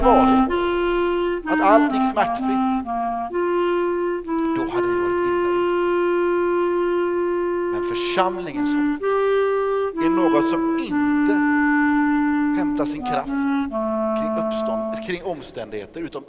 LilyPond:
\new Staff \with { instrumentName = "clarinet" } { \time 4/4 \tempo 4 = 127 c'4 f'2 dis'8 d'8 | c'8 ais8 c'4 ais4 f'4~ | f'4 e'4 f'2~ | f'1~ |
f'2 d'4 g'4~ | g'4 e'2 d'4~ | d'2.~ d'8 b8 | cis'4 a2. | }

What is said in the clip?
varit att allt gick smärtfritt, då hade vi varit illa ute. Men församlingens hopp är något som inte hämtar sin kraft kring, uppstånd, kring omständigheter, utom